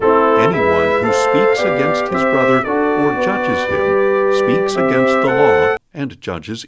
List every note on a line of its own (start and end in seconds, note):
0.00 0.51 A3
0.00 0.52 C4
0.00 0.54 E4
0.00 0.53 A4
0.51 1.04 G#3
0.51 1.03 E4
0.51 1.05 B4
0.51 1.04 E5
1.03 1.57 A3
1.03 1.55 A4
1.03 1.56 C5
1.03 2.09 F5
1.56 2.10 B3
1.56 2.63 G4
1.56 2.08 D5
2.09 2.64 C4
2.09 2.62 C5
2.09 2.63 E5
2.63 3.15 D4
2.63 3.70 F#4
2.63 3.16 A4
2.63 4.74 D5
3.15 3.68 B3
3.15 4.74 B4
3.69 4.75 G3
3.69 5.27 G4
4.75 5.27 C4
4.75 5.77 C5
4.75 5.27 E5
5.27 5.77 A3
5.27 5.77 A4
5.27 5.77 F#5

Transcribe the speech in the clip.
Anyone who speaks against his brother or judges him speaks against the law and judges